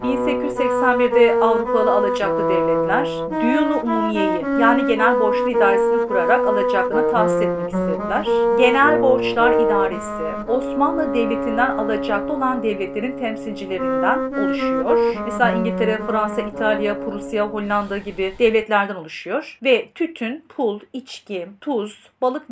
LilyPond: \new Staff \with { instrumentName = "bassoon" } { \time 4/4 \tempo 4 = 109 b,4 b4 ais4 b4 | e2 dis'4 e'8 dis'8 | cis'4 b4 ais4 b4~ | b8 dis8 f4 fis8 gis8 ais4 |
ais,4 dis4 gis4 cis4~ | cis1~ | cis4 c'4 cis'8 c'8 ais8 gis8 | fis4 gis4 cis2 | }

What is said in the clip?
1881'de Avrupalı alacaklı devletler Düyunu Umumiye'yi yani genel borçlu idaresini kurarak alacaklarını tahsil etmek istediler. Genel Borçlar İdaresi Osmanlı Devleti'nden alacaklı olan devletlerin temsilcilerinden oluşuyor. Mesela İngiltere, Fransa, İtalya, Prusya, Hollanda gibi devletlerden oluşuyor ve tütün, pul, içki, tuz, balık